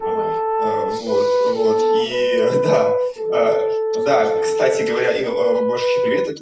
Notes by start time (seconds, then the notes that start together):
0.00 A4
1.06 B4
1.55 A4
2.10 B4
3.16 A4
5.23 B4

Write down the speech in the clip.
Ага. а, Вот, вот, и да, а, да, кстати говоря, и, большой привет от